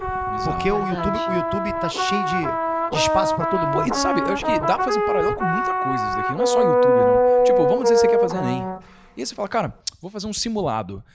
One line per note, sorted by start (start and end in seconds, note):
0.00 0.97 F#4
0.97 1.94 E4
1.97 2.43 F#4
2.43 2.92 E4
2.94 3.39 D#4
3.39 3.88 E4
3.93 4.42 C#4
4.42 4.62 D#4
4.62 4.74 E4
4.77 4.88 F#4
4.88 5.36 G#4
5.39 6.36 F#4
6.36 7.81 B3
7.81 8.29 A#3
8.32 8.81 F#3